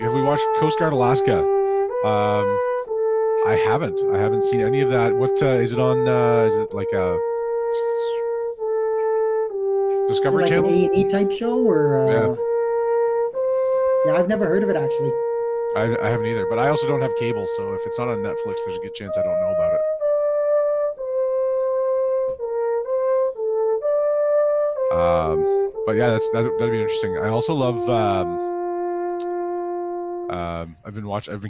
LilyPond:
\new Staff \with { instrumentName = "horn" } { \time 4/4 \tempo 4 = 63 a'4 g'4 b'4 a'4 | g'2 a'4 ais'4~ | ais'4 a'4 g'2 | a'4 ais'4 c''4 ais'4~ |
ais'1 | dis''4 d''4 c''4. ais'8 | c''8 a'8 d''4 c''8 g'8 a'4~ | a'4 f'2. | }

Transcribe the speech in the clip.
have we watched Coast Guard Alaska? Um, I haven't. I haven't seen any of that. What uh, is it on? Uh, is it like a Is it Discovery like an A and E type show, or uh, Yeah. yeah. I've never heard of it actually. I, I haven't either, but I also don't have cable, so if it's not on Netflix, there's a good chance I don't know about it. Um, but yeah, that's that, that'd be interesting. I also love. Um, um, I've been watching. I've been